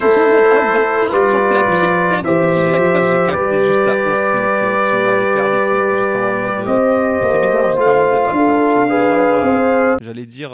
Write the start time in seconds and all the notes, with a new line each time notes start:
0.00 A3 E4 A4 C5
1.08 G3 F4 B4 D5
1.66 F3
2.23 E3 G4 C5 E5
2.77 F3
3.32 G3 B4 D5
6.66 C4 C5 D#5
7.22 A#3
7.76 A3 F4 F5
8.31 D4 A4
8.88 G#4 B4
9.42 C4 C5